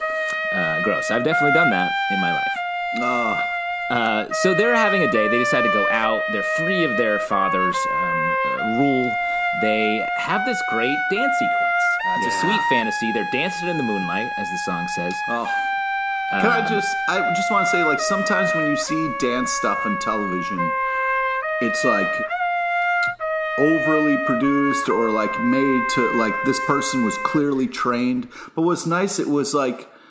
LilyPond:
\new Staff \with { instrumentName = "trumpet" } { \time 4/4 \tempo 4 = 70 dis''4. f''8 g''4 f''4~ | f''4 dis''4 d''4 dis''4~ | dis''8 cis''8 c''4 f''2 | fis''4 f''4 ais''4 gis''4~ |
gis''2 g''2 | f''4 dis''4 cis''2 | c''4 dis''4 f''4 dis''4~ | dis''8 cis''8 c''2. | }